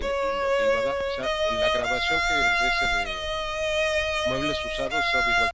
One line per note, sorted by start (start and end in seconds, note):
0.01 1.22 C#5
1.22 1.84 D#5
1.84 3.05 F5
3.05 4.89 D#5
4.90 5.51 F5